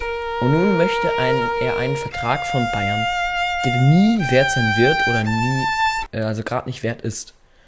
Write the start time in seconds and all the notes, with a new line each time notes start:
0.00 A#4
2.12 F5
4.18 G5
5.25 A5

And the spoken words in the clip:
Und nun möchte ein, er einen Vertrag von Bayern, der nie wert sein wird oder nie, äh, also gerade nicht wert ist.